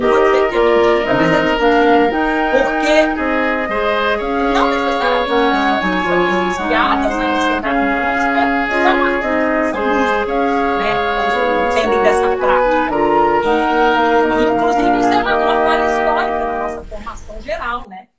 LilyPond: <<
  \new Staff \with { instrumentName = "flute" } { \time 4/4 \tempo 4 = 114 dis''4 d''4 dis''4 f''4 | g''2 dis''2 | f''2 fis''4 gis''4~ | gis''8 fis''2 f''4.~ |
f''8 dis''8 cis''8 dis''4 gis''4 f''8~ | f''2~ f''8 fis''4 gis''8~ | gis''8 ais''4 fis''4 f''8 dis''8 f''8~ | f''4 dis''2. | }
  \new Staff \with { instrumentName = "oboe" } { \time 4/4 ais'1~ | ais'2 gis'4 c''4 | cis''1~ | cis''4. c''4 gis'4.~ |
gis'2~ gis'8 c''4 cis''8~ | cis''2.~ cis''8 b'8~ | b'8 ais'2.~ ais'8~ | ais'8 gis'8 g'2. | }
  \new Staff \with { instrumentName = "clarinet" } { \time 4/4 g'4 f'4 dis'4 d'4 | dis'2. gis'4~ | gis'2 cis'4 dis'8 f'8~ | f'8 dis'8 cis'8 dis'4 cis'4.~ |
cis'8 f'4 dis'4 gis'4.~ | gis'2~ gis'8 fis'4. | dis'8 f'4 dis'2~ dis'8 | d'4 ais2. | }
  \new Staff \with { instrumentName = "bassoon" } { \time 4/4 dis4 ais4 c'4 ais4 | dis'2 c'4 gis4 | cis'4. b8 ais8 gis8 fis8 f8 | fis8 gis2 cis4.~ |
cis8 cis'4 c'4 gis4 cis'8~ | cis'8 gis4 b4 ais4 b8~ | b8 d4 dis4 ais4. | ais,4 dis2. | }
>>